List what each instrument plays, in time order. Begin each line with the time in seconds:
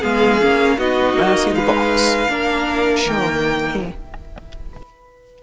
0.00 cello G#3, viola B3, violin G#4 F5
0.39 cello A#3, viola C#4
0.77 cello B3, viola D#4, violin F#4 D#5
1.13 cello A#3
1.51 cello G#3, violin B4 F5
2.28 cello A#3, viola D4, violin A#4
3.05 cello D#3, viola A#3, violin G5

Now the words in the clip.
Hmm. May I see the box? Sure. Here.